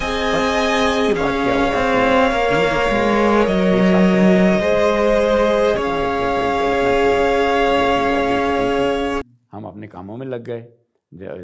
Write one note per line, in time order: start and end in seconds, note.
0.00 1.15 C4
0.00 2.32 G#4
0.00 1.15 D#5
0.00 1.14 G#5
1.15 1.73 C#4
1.15 4.61 C#5
1.15 3.46 F5
1.74 2.31 C4
2.31 2.89 A#3
2.31 4.62 A#4
2.89 3.47 G#3
3.46 4.59 F#3
3.46 5.77 D#5
4.59 5.75 G#3
4.59 9.22 G#4
4.59 5.76 C5
5.76 9.22 C#4
5.76 9.22 C#5
5.76 9.22 F5